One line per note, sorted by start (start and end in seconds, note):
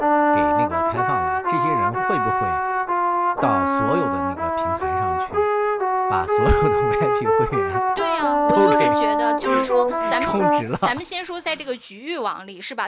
0.00 0.70 D4
0.70 0.94 E4
0.96 1.44 F#4
1.44 1.92 F4
1.93 2.88 F#4
2.88 3.36 F4
3.40 4.36 C#4
4.36 4.80 E4
4.80 5.29 F#4
5.33 5.80 G#4
5.80 6.27 F#4
6.27 7.24 G#4
7.24 7.48 A4
7.52 7.72 G4
7.72 7.97 F#4
7.98 8.21 E4
8.21 9.42 D4
9.44 9.67 C4
9.67 9.90 B3
9.90 10.38 E4
10.39 10.63 D4